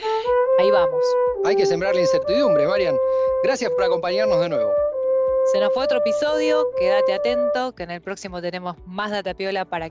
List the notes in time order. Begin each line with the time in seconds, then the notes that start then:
0.01 A4
0.24 B4
0.45 C5
0.90 B4
1.35 G4
1.83 C5
2.24 D5
2.68 C5
3.58 B4
4.06 C5
4.49 D5
4.92 C5
5.81 D5
6.28 B4
6.71 C5
7.15 D5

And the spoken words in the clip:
Ahí vamos. Hay que sembrar la incertidumbre, Marian. Gracias por acompañarnos de nuevo. Se nos fue otro episodio, quédate atento que en el próximo tenemos más Datapiola para